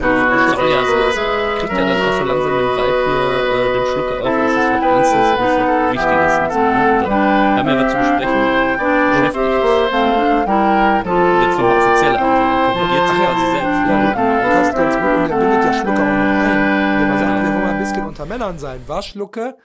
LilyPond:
<<
  \new Staff \with { instrumentName = "flute" } { \time 4/4 \tempo 4 = 106 b'8 cis''8 dis''4 e''2 | dis''2.~ dis''8 e''8 | fis''8 g''4 fis''4 e''4 fis''8~ | fis''8 g''4 e''8 f''8 g''4.~ |
g''8 e''4 f''4 g''4 a''8~ | a''8 g''2 a''4. | g''4 f''4 e''4 fis''4 | g''1 | }
  \new Staff \with { instrumentName = "oboe" } { \time 4/4 fis'4 b'2 ais'4 | b'2.~ b'8 a'8~ | a'8 b'4. a'8 g'4 a'8~ | a'8 b'4 g'4 c''4 d''8~ |
d''8 c''2 ais'4 a'8~ | a'8 d''4 c''2~ c''8~ | c''8 b'8 a'4 g'4 a'4 | b'1 | }
  \new Staff \with { instrumentName = "clarinet" } { \time 4/4 dis'8 e'8 fis'4 gis'4 cis'8 fis'8~ | fis'2.~ fis'8 e'8~ | e'4. dis'4 b4 c'8~ | c'8 d'4 c'8 d'8 e'4 d'8~ |
d'8 g'4 c'8 d'8 e'4 f'8~ | f'4. e'4 f'4 e'8 | d'4 c'8 d'8 e'8 d'8 c'4 | d'1 | }
  \new Staff \with { instrumentName = "bassoon" } { \time 4/4 b,4 b8 ais8 gis4 fis4 | b2.~ b8 c'8~ | c'8 b8 a8 b4 e4 a8~ | a8 g4 c'4 c4 b8~ |
b8 c'8 ais8 a4 g4 f8~ | f8 ais4 c'4 f4.~ | f8 g8 a8 b8 c'8 b8 a4 | g1 | }
>>